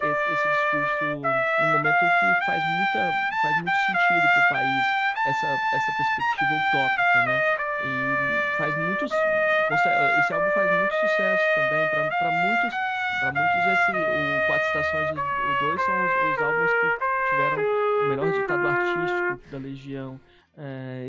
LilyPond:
\new Staff \with { instrumentName = "trumpet" } { \time 4/4 \tempo 4 = 99 d''2 e''4 f''4 | g''4. a''8 g''8 f''4 g''8~ | g''8 a''4.~ a''16 ais''16 g''4 f''8 | dis''8 d''2~ d''8 dis''4 |
f''4 d''4 dis''2 | f''4 fis''4 f''4 dis''4~ | dis''4 cis''4 c''4 ais'4 | c''4 gis'4 g'8 f'4. | }